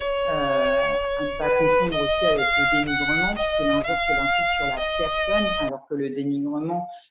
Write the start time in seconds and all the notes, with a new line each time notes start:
0.00 C#5
1.41 B4
1.91 D#5
2.37 F5
2.86 F#5
3.35 D#5
3.83 F5
4.77 D#5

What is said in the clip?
euh, à ne pas confondre aussi avec le dénigrement, puisque l'injure, c'est l'insulte sur la personne, alors que le dénigrement,